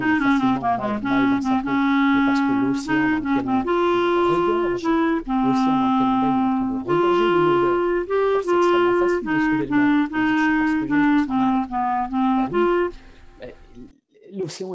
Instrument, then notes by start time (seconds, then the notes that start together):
clarinet
0.00 D#4
0.19 C#4
0.38 C4
0.60 A#3
0.78 G#3
1.01 C#4
1.41 C4
1.63 C#4
2.84 D#4
3.21 C#4
3.43 C4
3.64 F4
4.80 E4
5.26 C4
6.85 F4
8.06 G4
8.44 F4
9.22 D#4
9.68 D4
10.10 D#4
10.87 D4
11.25 C4
11.68 B3
12.08 C4
12.49 F4